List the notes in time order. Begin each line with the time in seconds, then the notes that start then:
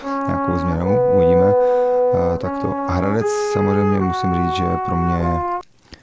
0.00 C#4
0.81 B3
2.40 C#4
3.20 G#4
4.00 F#4
5.21 F4